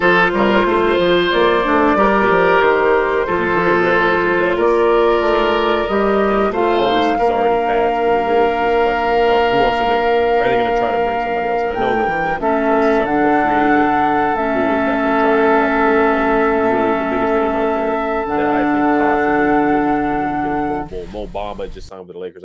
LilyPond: <<
  \new Staff \with { instrumentName = "flute" } { \time 4/4 \tempo 4 = 92 c''2 d''2 | c''2. d''4~ | d''4 dis''4 f''2~ | f''1~ |
f''2 g''4 e''4 | fis''2 e''2~ | e''1 | fis''1 | }
  \new Staff \with { instrumentName = "oboe" } { \time 4/4 a'8 ais'8 c''2 ais'4~ | ais'4 a'2 ais'4~ | ais'2 c''4 ais'4~ | ais'1~ |
ais'2. a'4~ | a'1~ | a'1~ | a'1 | }
  \new Staff \with { instrumentName = "clarinet" } { \time 4/4 f'2~ f'8 d'8 g'4~ | g'4 f'2.~ | f'4 g'4 f'8 dis'8 d'4~ | d'1~ |
d'2. cis'4 | d'2 cis'2~ | cis'1 | d'1 | }
  \new Staff \with { instrumentName = "bassoon" } { \time 4/4 f8 g8 a8 f8 ais8 a8 g8 f8 | dis4 f2 ais4 | a4 g4 a4 ais4~ | ais1~ |
ais2 a8 e8 a4 | d2 a2~ | a1 | d1 | }
>>